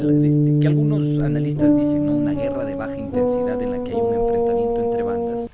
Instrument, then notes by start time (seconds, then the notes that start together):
tuba
0.00 D3
1.58 D4
2.33 C#4
3.12 B3
3.91 A#3